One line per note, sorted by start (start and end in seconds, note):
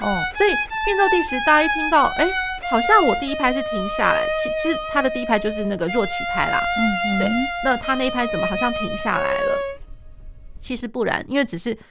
0.00 0.33 F#5
0.34 0.67 G#5
0.69 1.27 A5
1.27 1.93 G#5
1.94 2.59 F#5
2.61 3.27 F5
3.27 5.87 D#5
5.87 7.81 F5
7.81 9.12 D#5
9.12 9.77 C#5